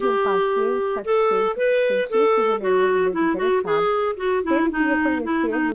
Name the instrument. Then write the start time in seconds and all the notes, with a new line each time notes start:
clarinet
0.00 G4
1.04 A4
1.56 B4
2.09 A4
2.60 F#4
3.12 E4
3.36 F#4
3.63 G#4
4.16 F#4
4.43 E4
4.70 D#4
5.23 E4
5.49 D#4